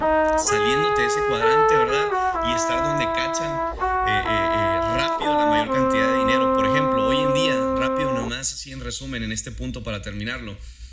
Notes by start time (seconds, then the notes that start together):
0.00 D#4
0.47 G#4
1.40 A4
1.88 G#4
2.10 F#4
2.34 E4
3.80 F#4
4.25 E4
5.23 D4
5.66 C4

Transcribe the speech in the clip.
saliéndote de ese cuadrante, ¿verdad? Y estar donde cachan eh, eh, rápido la mayor cantidad de dinero. Por ejemplo, hoy en día, rápido nomás, así en resumen, en este punto para terminarlo,